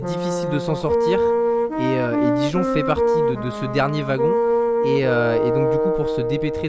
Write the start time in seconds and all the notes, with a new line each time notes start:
0.00 F3
0.86 A#3
1.69 D#4
2.10 D4
2.53 C4
2.94 A#3
3.33 G#3
4.16 A#3
5.02 D#3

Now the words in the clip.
difficile de s'en sortir. Et, euh, et Dijon fait partie de, ce dernier wagon. Et, euh, et donc du coup pour se dépêtrer